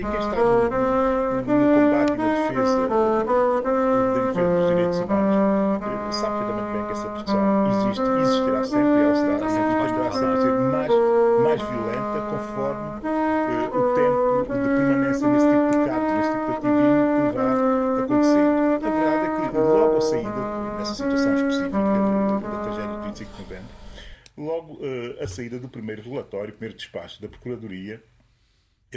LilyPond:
\new Staff \with { instrumentName = "bassoon" } { \time 4/4 \tempo 4 = 83 gis8 ais8 c'4 d'4 dis'8 c'8 | a8 b8 c'4 f4 g4 | gis2 g4 c'4 | d'4 dis'4 c'4 ais4 |
gis2 dis'4 b4 | cis'4 d'4 dis'4 d'4 | c'4 d'4 dis'4 dis4 | gis4 cis'4 g4 gis4 | }